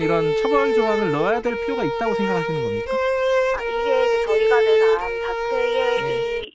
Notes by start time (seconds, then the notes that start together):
0.00 A4
1.44 A#4
2.86 C5
3.58 A#4
4.27 A4
5.00 A#4